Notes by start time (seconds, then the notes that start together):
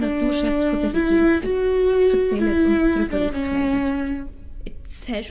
0.00 D4
0.93 E4
1.43 F#4
2.38 E4
3.10 D4
3.32 C#4